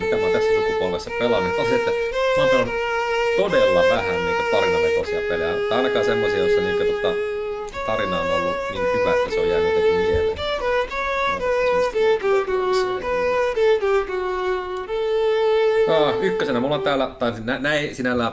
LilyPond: \new Staff \with { instrumentName = "violin" } { \time 4/4 \tempo 4 = 113 a'2 ais'2 | c''4 ais'4. c''4 ais'8~ | ais'4. gis'2~ gis'8~ | gis'2~ gis'8 cis''4.~ |
cis''8 b'4 a'2 d''8 | b'8 cis''4 b'4 a'8 g'8 fis'8~ | fis'8 b'4 a'8 g'8 fis'4. | a'2.~ a'8 g'8 | }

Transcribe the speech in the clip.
mitä mä oon tässä sukupolvessa pelannut, niin totesin, että mä oon pelannut todella vähän niin tarinavetoisia pelejä. Tai ainakaan semmoisia, joissa niin kuin, tota, tarina on ollut niin hyvä, että se on jäänyt jotenkin mieleen. Ootapas, mistä mä nyt löydän sen. Ykkösenä mulla on täällä, tai nä, ei sinällään